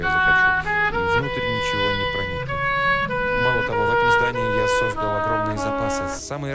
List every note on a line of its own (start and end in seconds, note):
0.01 0.63 F#4
0.64 0.92 G#4
0.92 1.22 A#4
1.22 2.45 B4
2.47 3.08 C#5
3.08 3.70 B4
3.71 4.33 A#4
4.33 4.95 B4
4.95 5.54 D#4
5.54 6.16 C#4